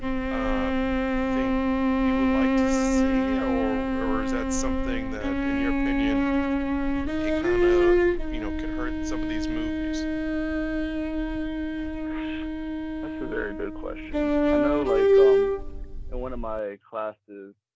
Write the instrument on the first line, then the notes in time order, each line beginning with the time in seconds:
viola
0.00 C4
5.21 C#4
7.07 D#4
7.44 F4
8.18 D#4
14.12 D4
14.85 G4